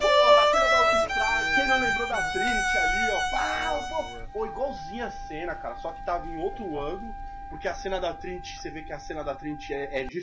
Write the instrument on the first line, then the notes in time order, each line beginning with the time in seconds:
violin
0.00 D5
0.53 E5
1.09 G5
2.13 F#5
4.25 G5